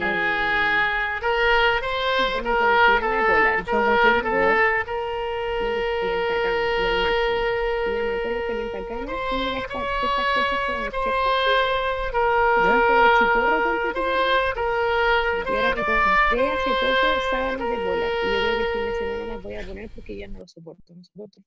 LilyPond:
\new Staff \with { instrumentName = "oboe" } { \time 4/4 \tempo 4 = 99 gis'2 ais'4 c''4 | ais'4 a'4 ais'4 a'4 | ais'1~ | ais'2. c''4 |
cis''2 c''2 | ais'2. c''4 | ais'4. c''8 d''4 c''4~ | c''4 ais'2. | }